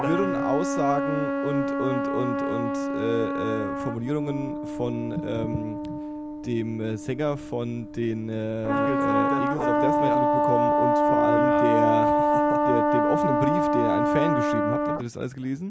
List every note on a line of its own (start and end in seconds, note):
0.00 3.98 C#4
3.98 8.64 D4
8.64 9.58 C#4
9.61 15.00 D4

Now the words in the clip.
die wirren. Aussagen und, und, und, und, äh, äh, Formulierungen von, ähm, dem äh, Sänger von den äh, Eagles of äh, Death Eagles of Metal, Death Metal ja. mitbekommen und vor Oh, allem ja. der, der, dem offenen Brief, den ein Fan geschrieben hat. Habt ihr das alles gelesen?